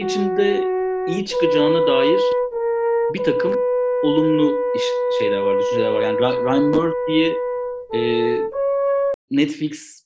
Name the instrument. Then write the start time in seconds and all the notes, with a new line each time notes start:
horn
0.00 F#4
1.30 B4
2.51 A#4
3.16 B4
7.89 A4
8.52 C#5